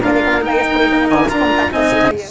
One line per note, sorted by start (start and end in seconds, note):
0.00 0.42 D4
0.00 0.40 F4
0.00 1.68 A#4
0.00 0.44 F5
0.40 1.24 D#4
0.40 1.08 G5
0.46 1.30 D#4
1.09 1.29 G#5
1.29 1.71 D4
1.29 1.71 F4
1.29 1.71 A#5
1.71 2.11 C4
1.71 2.11 D#4
1.71 2.11 D#5
1.71 2.11 G#5